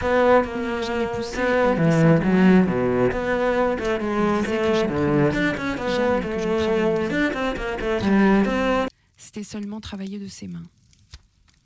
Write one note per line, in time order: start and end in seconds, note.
0.01 0.44 B3
0.44 1.33 A#3
1.35 1.77 B3
1.77 2.21 E3
2.23 2.66 F#3
2.66 3.11 B2
3.11 3.78 B3
3.79 3.99 A3
3.99 4.44 G#3
4.46 4.88 A3
4.88 5.33 D3
5.33 5.55 D4
5.57 5.77 C#4
5.77 6.22 B3
6.22 7.10 A3
7.10 7.32 D4
7.33 7.56 C4
7.56 7.78 A#3
7.80 8.01 A3
8.01 8.45 G3
8.45 8.88 C4